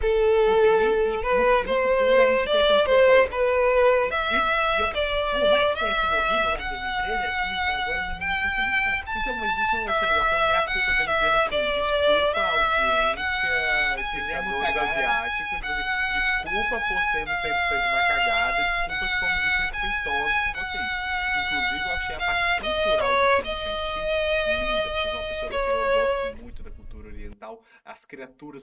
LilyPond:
\new Staff \with { instrumentName = "violin" } { \time 4/4 \tempo 4 = 73 a'4. b'8 c''4 d''8 c''8 | b'4 e''4 d''4 e''4 | fis''2 g''4 a''4 | e''4 fis''8 e''8 d''4 e''4 |
fis''4 gis''2 fis''4 | gis''4 f''2 fis''4 | gis''4 fis''2 f''8 dis''8 | cis''8 dis''2~ dis''8 cis''4 | }